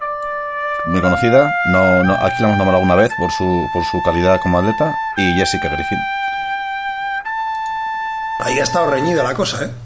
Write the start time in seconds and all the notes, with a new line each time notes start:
0.00 D5
1.03 F5
2.03 G5
3.09 A5
5.15 G5
7.24 A5